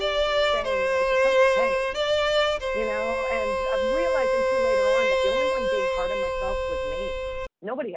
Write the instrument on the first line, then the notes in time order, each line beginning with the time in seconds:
violin
0.00 D5
0.63 C5
1.94 D5
2.59 C5